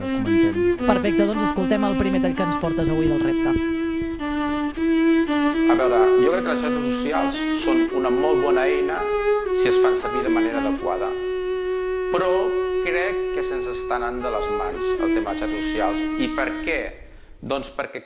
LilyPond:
\new Staff \with { instrumentName = "viola" } { \time 4/4 \tempo 4 = 114 c'8 e'8 f'8 b8 e'8 d'8 c'4~ | c'8 d'8 e'2. | d'4 e'4 d'8 e'8 fis'4 | b4. cis'8 dis'8 e'8 fis'4~ |
fis'4 gis'4 fis'4 gis'8 e'8 | cis'8 fis'2.~ fis'8~ | fis'2. gis'4 | fis'8 e'8 dis'2. | }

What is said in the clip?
comentem. Perfecte, doncs escoltem el primer tall que ens portes avui del repte. A veure, jo crec que les xarxes socials són una molt bona eina si es fan servir de manera adequada. Però crec que se'ns està anant de les mans el tema de xarxes socials. I per què? Doncs perquè